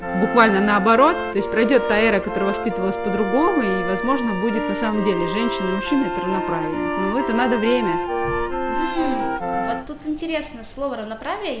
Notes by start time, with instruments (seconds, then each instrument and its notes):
0.00 bassoon F3, clarinet C4, oboe A4, flute F5
0.89 bassoon A3, clarinet F4, oboe C5
1.34 bassoon A#3, oboe A#4, flute D5
2.21 bassoon A3, oboe C5
2.27 flute F5
2.68 bassoon A#3, oboe D5
4.01 flute A#5
4.47 bassoon D4, clarinet A#4
4.92 bassoon D#4, clarinet G4, oboe C5
5.37 bassoon E4
5.81 bassoon F4, clarinet F4, flute A5
6.27 bassoon D#4
6.70 bassoon D4, oboe D5, flute A#5
7.15 bassoon E4, clarinet G4, oboe C5
7.61 bassoon F4, clarinet F4, flute A5
8.06 bassoon A#3, oboe D5, flute G5
8.30 flute A5
8.39 flute A#5
8.49 bassoon C4, oboe C5, flute A5
8.93 bassoon C3, clarinet E4, flute G5
9.18 oboe A#4
9.39 bassoon F3, clarinet C4, oboe A4, flute F5